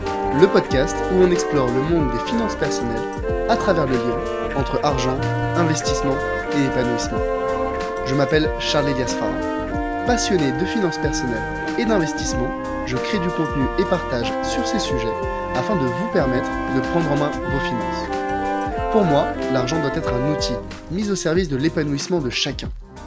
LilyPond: <<
  \new Staff \with { instrumentName = "flute" } { \time 4/4 \tempo 4 = 93 g'8 a'8 ais'4 c''4 d''8 c''8 | ais'4 c''4 d''4. dis''8 | f''1~ | f''4 d''4 dis''4 f''4 |
g''2.~ g''8 gis''8 | ais''2 g''4 a''4~ | a''4 g''2 a''4 | g''4 f''4 e''4 d''4 | }
  \new Staff \with { instrumentName = "saxophone" } { \time 4/4 d'4 g'4 fis'8 g'8 a'4 | g'4 f'2 ais'8 a'8 | ais'4 c''4 ais'4 c''4~ | c''4 ais'4. a'8 ais'4~ |
ais'2. c''4 | d''2 c''2~ | c''1~ | c''8 b'8 a'4 g'8 a'8 b'4 | }
  \new Staff \with { instrumentName = "cello" } { \time 4/4 ais8 c'8 d'4 dis'4 d'4~ | d'4 c'4 ais8 a8 ais8 c'8 | d'4 c'8 f'8 d'4 c'4 | f'2 dis'4 f'4 |
dis'1 | f'2 e'4 f'4~ | f'4 e'2 f'8 e'8 | d'4 c'8 d'8 e'8 f'8 g'4 | }
  \new Staff \with { instrumentName = "tuba" } { \time 4/4 g4. ais8 a8 g8 fis4 | g4 a4 ais2 | ais,4 a4 ais4 a4~ | a4 ais4 c'4 d'4 |
dis'4 dis4 dis'8 d'8 c'4 | ais2 c'8 ais8 a8 g8 | f4 c'2 f4 | g4 a8 b8 c'4 g4 | }
>>